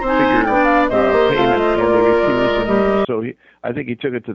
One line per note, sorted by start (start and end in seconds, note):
0.00 0.45 C4
0.00 0.48 D#4
0.00 0.44 C5
0.07 0.44 G#5
0.44 0.91 B3
0.44 0.91 D4
0.44 0.90 D5
0.44 0.64 G5
0.64 0.85 F5
0.88 1.12 C4
0.88 1.32 G4
0.88 1.77 C5
0.88 1.32 D#5
1.12 1.34 A#3
1.32 1.78 A3
1.32 2.63 F4
1.32 1.57 F5
1.57 1.77 D#5
1.77 2.22 A#3
1.77 3.05 A#4
1.77 2.64 D5
2.22 2.66 G#3
2.64 3.05 G3
2.64 3.05 G4
2.64 3.05 D#5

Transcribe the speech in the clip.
figure uh payment and they refused and so he I think he took it to